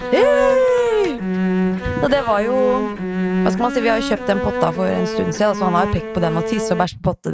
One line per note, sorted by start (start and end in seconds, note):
0.00 0.58 B3
0.58 1.17 A#3
1.19 1.78 F#3
1.79 2.08 B3
2.10 2.36 A#3
2.36 2.95 G#3
2.98 3.58 F#3
3.58 4.17 C#4
4.17 4.74 B3
4.74 5.33 A3
5.37 5.96 G#3
5.96 6.85 A3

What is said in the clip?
Hey! Og det var jo hva skal man si, Vi har jo kjøpt den potta for en stund siden, så han har jo pekt på den og tiss og bæsj på potte.